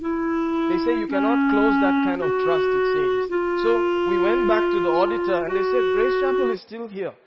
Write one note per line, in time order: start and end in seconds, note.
0.00 1.08 E4
1.08 2.17 C#4
2.18 3.27 F#4
3.28 5.45 F4
5.45 6.55 F#4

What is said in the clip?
They say you cannot close that kind of trust, it seems. So we went back to the auditor and they said, Grace Chapel is still here.